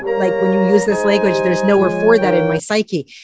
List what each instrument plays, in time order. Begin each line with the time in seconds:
0.00 tuba G3, trombone A#3, horn C#5, trumpet A#5
0.87 tuba G#3, trombone D#4, horn C5, trumpet G#5
1.29 tuba G3
1.75 tuba F3, trombone G#3, horn C#5
2.16 tuba D#3, trombone A#3, trumpet G5